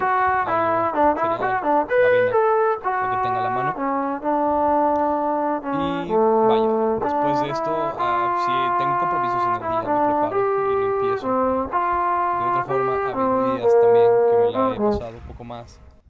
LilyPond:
\new Staff \with { instrumentName = "trombone" } { \time 4/4 \tempo 4 = 128 fis'4 e'4 d'8 e'8 fis'8 d'8 | b'4 a'4 fis'2 | cis'4 d'2. | cis'4 a2 d'4 |
e'4 f'2.~ | f'8 e'8 d'4 g'2 | c'4 f'2 g'4 | c'4 ais2 c'8 gis8 | }